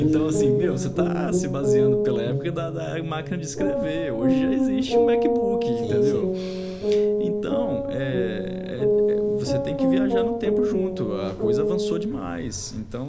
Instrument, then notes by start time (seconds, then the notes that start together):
tuba
0.00 D#3
0.33 G#3
0.60 F#3
0.96 F3
1.31 F#3
1.61 G#3
2.26 C#3
3.59 C#4
4.20 C4
4.90 A#3
5.88 G#3
6.20 F#3
6.81 G#3
7.48 C#4
8.11 F#3
8.78 G#3
9.46 C#4
9.78 C4
10.10 A#3
10.43 G#3
10.71 F#3
11.40 G#3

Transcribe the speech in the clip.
então, sim. assim, meu, você está se baseando pela época da, da máquina de escrever. Hoje já existe um MacBook, sim, entendeu? Sim. Então, é, é, é, você tem que viajar no tempo junto. A coisa avançou demais. Então,